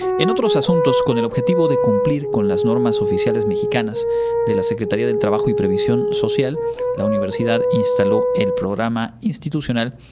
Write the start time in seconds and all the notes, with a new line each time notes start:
0.00 F#4
0.41 G#4
0.65 B4
1.08 A#4
1.31 B4
2.19 G#4
3.92 A#4
4.81 G#4
6.53 A#4
6.76 B4
6.96 C#5
7.30 A#4
7.38 B4